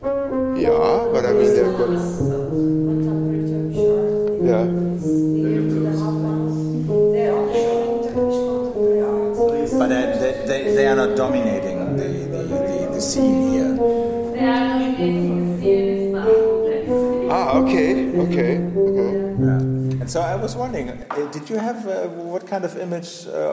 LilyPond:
\new Staff \with { instrumentName = "tuba" } { \time 4/4 \tempo 4 = 96 cis'8 c'8 ais4 gis8 fis8 f8 cis8 | dis2 gis4 f4 | dis2. gis4 | ais4 b4 gis4 ais8 c'8 |
cis'4 gis4 cis'4 cis4 | cis'4 c'4 ais4 c'4 | f4 g4 a4 b4 | c'4 f4 g4 c4 | }